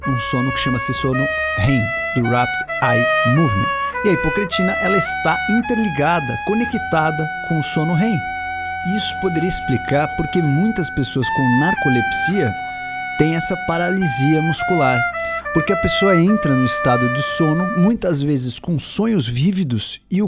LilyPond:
\new Staff \with { instrumentName = "trumpet" } { \time 4/4 \tempo 4 = 107 cis''2 dis''4 e''4 | fis''8. e''16 dis''4 cis''4 b'4 | e''4 fis''4 gis''2 | fis''1~ |
fis''1 | a''4 g''4 fis''2~ | fis''4 g''4 f''4 e''8 d''8 | e''4 d''2. | }